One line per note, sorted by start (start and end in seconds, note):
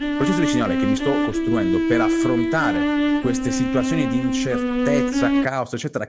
0.00 0.64 D4
0.65 0.97 C4
0.99 1.31 D4
1.32 2.59 E4
2.59 3.21 D4
3.21 4.49 C4
4.50 5.12 B3
5.12 5.44 C#4